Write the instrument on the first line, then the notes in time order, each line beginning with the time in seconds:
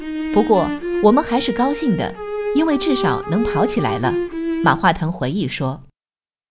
viola
0.00 D#4
0.53 D4
0.81 F4
1.07 A#4
2.14 G#4
2.69 G4
3.22 G#4
3.76 G4
4.02 F4
4.31 E4